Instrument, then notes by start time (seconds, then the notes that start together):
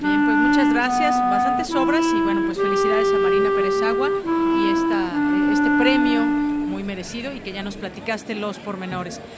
clarinet
0.00 D4
0.81 B3
1.68 E4
2.55 G4
4.23 E4
5.10 D4